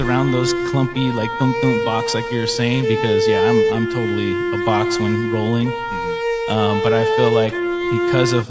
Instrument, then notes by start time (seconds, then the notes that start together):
violin
0.02 F4
0.94 A#4
2.81 A4
3.74 F4
5.64 A#4
6.55 A4
7.51 F4